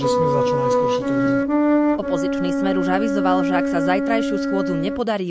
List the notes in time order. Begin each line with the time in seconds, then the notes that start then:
0.00 B3
1.00 C#4
1.47 D4
2.00 C#4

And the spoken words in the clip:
že sme za čo najskorší termín. Opozičný smer už avizoval, že ak sa zajtrajšiu schôdzu nepodarí